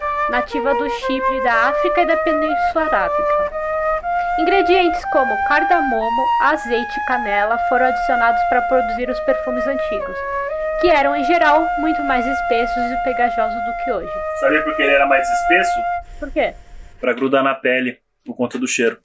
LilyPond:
\new Staff \with { instrumentName = "flute" } { \time 4/4 \tempo 4 = 120 d''4 ais'4 c''4 d''4 | dis''4 f''8 dis''8 d''4 dis''4 | f''2 g''2 | ais''4 gis''2 f''4~ |
f''2 dis''2 | cis''4 dis''4 f''2~ | f''1 | dis''2 f''2 | }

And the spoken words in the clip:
nativa do Chipre, da África e da Península Arábica. Ingredientes como cardamomo, azeite e canela foram adicionados para produzir os perfumes antigos, que eram em geral muito mais espessos e pegajosos do que hoje. Sabia por que ele era mais espesso? Por quê? Para grudar na pele, por conta do cheiro.